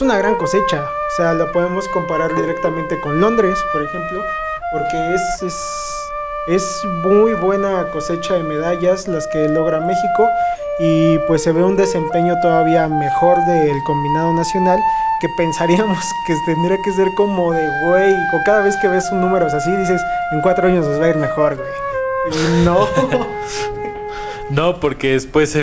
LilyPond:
\new Staff \with { instrumentName = "flute" } { \time 4/4 \tempo 4 = 78 ais'8 c''8 d''4 c''2 | d''4 dis''4 f''4 d''4~ | d''2.~ d''8. dis''16~ | dis''8. f''4 d''4 ais'4 f''16~ |
f''8. g''4 ais''4 a''4 ais''16~ | ais''2~ ais''8. g''4~ g''16~ | g''8. f''2~ f''16 dis''4 | cis''8 c''8 ais'8 c''8 gis'2 | }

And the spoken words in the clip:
una gran cosecha, o sea, lo podemos comparar directamente con Londres, por ejemplo, porque es es muy buena cosecha de medallas las que logra México y pues se ve un desempeño todavía mejor del combinado nacional que pensaríamos que tendría que ser como de güey, o cada vez que ves un número así dices, en cuatro años nos va a ir mejor, güey. Y no. no, porque después se